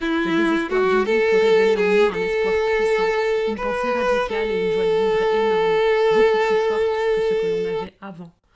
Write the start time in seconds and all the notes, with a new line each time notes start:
0.00 E4
0.70 F#4
1.05 A4
1.76 G#4
2.12 A4
3.57 B4
4.29 A4